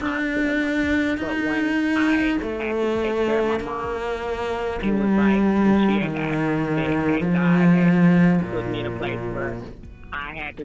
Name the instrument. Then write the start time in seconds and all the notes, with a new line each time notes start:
cello
0.00 D4
1.17 D#4
2.42 A3
3.59 A#3
4.82 G3
6.01 D#3
7.20 F3
8.42 A#2